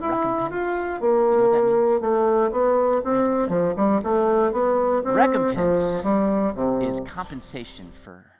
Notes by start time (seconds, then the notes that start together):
0.00 E4
0.50 F4
1.00 A#3
2.00 A3
2.51 B3
3.04 C4
3.49 F3
3.76 G3
4.03 A3
4.52 B3
5.04 C4
5.55 F3
6.02 G3
6.54 C3